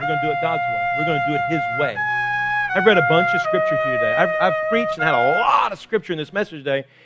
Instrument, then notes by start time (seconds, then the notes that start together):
trumpet
0.00 F5
1.94 G#5
2.69 F#5
2.93 F5
3.44 D#5
4.98 F5